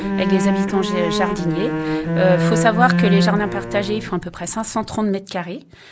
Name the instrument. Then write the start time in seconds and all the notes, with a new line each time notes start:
cello
0.00 G3
0.70 G#3
1.37 D#3
2.05 E3
2.70 F3
3.39 A#2